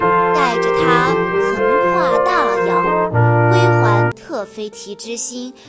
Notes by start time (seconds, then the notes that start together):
0.00 F3 F4 A4 C5
0.50 G4 A#4
0.77 E3
1.05 F3 A4
1.29 G3 A#4
1.55 A3 F4 C5
1.82 F3
2.07 A#3 D5
2.34 A#4
2.56 F3 C5
2.86 D#4 A4
3.11 A#2 D4 F4 A#4